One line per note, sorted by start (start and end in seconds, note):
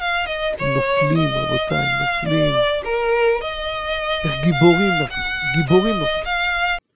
0.00 0.25 F5
0.25 0.54 D#5
0.58 1.15 C#5
1.15 1.70 D#5
1.70 2.25 F5
2.25 2.82 D5
2.84 3.40 A#4
3.40 4.51 D#5
4.51 5.08 F5
5.10 5.66 F#5
5.67 6.24 D#5
6.24 6.79 F5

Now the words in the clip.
ונופלים, רבותיי, נופלים. איך גיבורים נפלו, גיבורים נופלים.